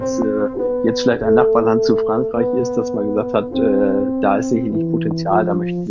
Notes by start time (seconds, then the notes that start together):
0.00 C4
0.57 B3
1.22 A3
2.33 B3
3.53 C4
4.70 E3
5.29 F3